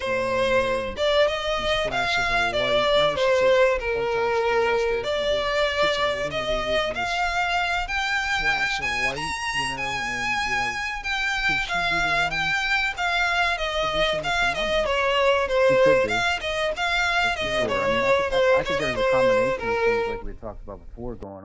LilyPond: \new Staff \with { instrumentName = "violin" } { \time 4/4 \tempo 4 = 95 c''4. d''8 dis''4 f''4 | d''4 c''4 ais'2 | d''2 dis''4 f''4~ | f''8 g''4. gis''8 ais''4 gis''8~ |
gis''4. g''4 f''4 g''8~ | g''8 f''4 dis''4 f''8 dis''8 cis''8~ | cis''8 c''4 f''8 dis''8 f''4 dis''8 | cis''4 c''8 cis''16 dis''16 c''4 ais'4 | }